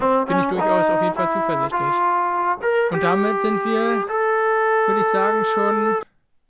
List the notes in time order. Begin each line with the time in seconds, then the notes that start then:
0.00 C4
0.26 C#4
0.60 D#4
1.16 E4
1.71 F4
2.62 A#4
2.92 G4
4.08 A4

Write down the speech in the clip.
bin ich durchaus auf jeden Fall zuversichtlich. Und damit sind wir, würde ich sagen, schon